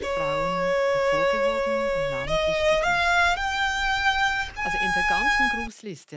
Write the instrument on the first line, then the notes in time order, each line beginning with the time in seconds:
violin
0.02 C#5
2.27 D#5
2.83 F5
3.36 G5
4.55 G#5